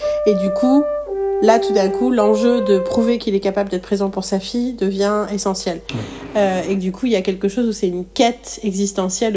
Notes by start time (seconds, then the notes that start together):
0.00 D5
1.07 G4
2.16 C5
3.20 A#4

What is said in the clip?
et du coup, là, tout d'un coup, l'enjeu de prouver qu'il est capable d'être présent pour sa fille devient essentiel. Euh, et que du coup, il y a quelque chose où c'est une quête existentielle